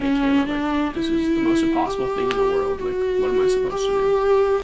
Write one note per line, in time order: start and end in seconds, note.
0.00 0.46 C#4
0.46 0.92 D4
0.95 1.85 E4
1.85 2.78 G4
2.79 3.70 F#4
3.70 4.62 G4